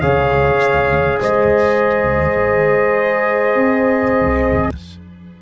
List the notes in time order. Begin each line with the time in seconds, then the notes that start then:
0.00 C#3 G#4 C#5 F5
1.19 G#3 C5 D#5
3.55 C4